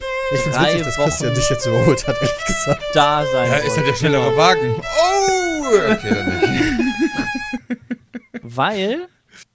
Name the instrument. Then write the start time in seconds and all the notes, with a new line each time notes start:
violin
0.01 C5
0.58 D5
0.79 E5
1.20 D5
1.60 C5
2.03 D5
2.38 E5
2.80 D5
3.19 C5
3.59 B4
3.99 A4
4.82 E5
5.20 F#5
5.63 E5
5.99 F#5
6.78 G#5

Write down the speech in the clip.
ich finde es witzig, dass Wochen Christian dich jetzt überholt hat, ehrlich gesagt. Da sein Ja, ist halt der schnellere genau. Wagen. Oh! Okay, dann nicht. Weil